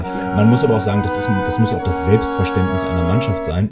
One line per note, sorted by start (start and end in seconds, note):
0.00 0.88 F#3
0.00 0.89 C#4
0.00 0.86 A#4
0.00 2.65 F#5
0.86 1.76 B3
0.86 1.78 D#4
0.86 1.74 B4
1.78 3.51 A#3
1.78 3.51 C#4
1.78 3.51 C#5
2.66 3.51 E5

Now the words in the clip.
nicht mehr. Man muss aber auch sagen, das, ist, das muss auch das Selbstverständnis einer Mannschaft sein,